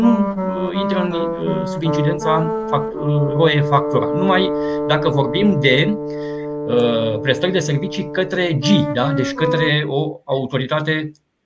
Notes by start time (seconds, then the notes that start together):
0.00 G3
0.35 F#3
0.72 G3
1.08 E3
1.44 F#3
1.83 D3
2.19 A3
2.94 D3
8.60 D4
8.96 C#4
9.35 B3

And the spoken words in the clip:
nu uh, intră în, uh, sub incidența fact, uh, ROE factura. Numai dacă vorbim de uh, prestări de servicii către G, da? deci către o autoritate